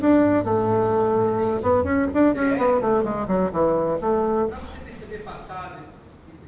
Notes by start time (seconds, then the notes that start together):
0.00 D4
0.44 A3
1.62 B3
1.83 C#4
2.13 D4
2.34 C#4
2.57 B3
2.81 A3
3.03 G#3
3.27 F#3
3.52 E3
4.01 A3